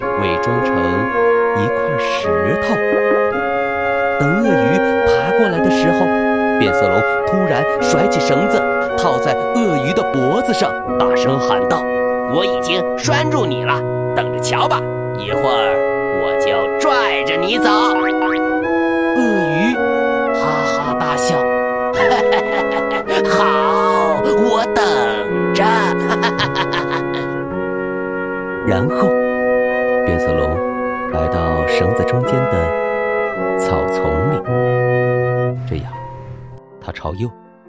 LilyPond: <<
  \new Staff \with { instrumentName = "trumpet" } { \time 4/4 \tempo 4 = 54 cis''2 dis''4 f''4 | g''4 gis''4 f''8 dis''8 f''4 | fis''4.~ fis''16 dis''2 b'16~ | b'4.~ b'16 e''2 fis''16~ |
fis''8. gis''4 fis''8 e''8 dis''4 e''16~ | e''8. dis''8 cis''8 b'2~ b'16~ | b'8. ais'4~ ais'16 dis''4. cis''8 | dis''4 e''2 dis''4 | }
  \new Staff \with { instrumentName = "horn" } { \time 4/4 gis'4 ais'8 cis''4 c''8 cis''4~ | cis''4 dis''4 cis''2~ | cis''4.~ cis''16 b'2 fis'16~ | fis'4.~ fis'16 cis''2 b'16~ |
b'4.~ b'16 cis''4 b'4~ b'16~ | b'8. ais'4 gis'2 f'16~ | f'8. fis'2.~ fis'16 | b'2 ais'4 fis'4 | }
  \new Staff \with { instrumentName = "trombone" } { \time 4/4 f'2 gis'2 | ais'4 gis'2. | fis'2.~ fis'8. dis'16~ | dis'4.~ dis'16 gis'2 fis'16~ |
fis'8. e'8 dis'8 cis'4 fis'4 b16~ | b16 cis'8 dis'2 cis'4~ cis'16~ | cis'2 b2 | fis'4 gis'4 cis'4 b4 | }
  \new Staff \with { instrumentName = "tuba" } { \time 4/4 cis'8 c'8 ais4 gis4 cis'4 | c'8 ais8 c'4 cis'4 b4 | ais4.~ ais16 b2 b,16~ | b,4.~ b,16 cis'2 dis'16~ |
dis'8. e'4 ais4 b4 gis16~ | gis8. g4 gis4 f4 cis16~ | cis8. fis4 b2~ b16~ | b8 ais8 gis4 fis4 b,4 | }
>>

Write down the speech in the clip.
伪装成一块石头。等鳄鱼爬过来的时候，变色龙突然甩起绳子，套在鳄鱼的脖子上。大声喊道：“我已经拴住你了，等着瞧吧！一会儿我就拽着你走。”鳄鱼哈哈大笑：“好，我等着。”然后，变色龙来到绳子中间的草丛里，这样，他朝右